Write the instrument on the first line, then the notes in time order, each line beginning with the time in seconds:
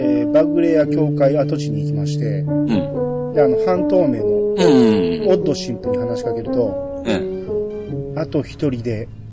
tuba
0.00 D4
0.83 D3
2.47 D4
2.73 C#4
2.94 B3
3.34 A3
3.75 D4
4.17 G#3
4.59 A3
5.18 G#3
5.41 F#3
5.84 B3
6.23 A#3
6.46 C4
6.64 C#4
7.05 F#3
7.47 G#3
7.88 C#3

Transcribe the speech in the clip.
えー、バグレア教会跡地に行きまして、うん。で、あの、半透明のうんうんうん。オッド神父に話しかけると、ええ。あと一人で